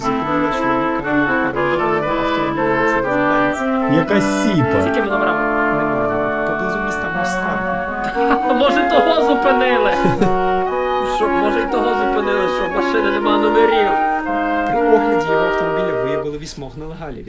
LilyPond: <<
  \new Staff \with { instrumentName = "flute" } { \time 4/4 \tempo 4 = 118 a'2. d''4~ | d''4 c''4 d''4 e''4~ | e''2 d''2~ | d''2 cis''2 |
fis''4 f''4 fis''4 gis''4 | fis''4 gis''2 fis''4 | gis''2 ais''4 g''4 | f''2 dis''2 | }
  \new Staff \with { instrumentName = "oboe" } { \time 4/4 e'2 fis'4 gis'8 a'8 | b'4 a'4 g'4. a'8 | b'4 a'8 g'8 f'2 | fis'1~ |
fis'4 gis'4 ais'4 b'4 | ais'4 dis''4 cis''8 b'8 ais'4 | dis''4 cis''8 b'8 ais'2 | c''4 ais'2. | }
  \new Staff \with { instrumentName = "clarinet" } { \time 4/4 c'8 d'8 e'4 d'8 e'8 f'4 | e'2 d'4 c'4 | d'4 cis'4 a2~ | a2 ais8 gis8 ais8 b8 |
cis'8 dis'8 f'8 gis'8 cis'8 fis'4 f'8 | fis'2 f'4 fis'4~ | fis'4 f'2 dis'4~ | dis'4 d'4 g'2 | }
  \new Staff \with { instrumentName = "bassoon" } { \time 4/4 a8 b8 c'4 d'8 c'8 b8 a8 | gis4 a4 b4 c'4 | g4 a4 d2~ | d2 fis4. gis8 |
ais8 b8 cis'8 b8 ais4 b8 cis'8 | fis4 b4 cis'4 dis'8 cis'8 | b4 cis'4 d'4 dis'4 | gis4 ais4 dis2 | }
>>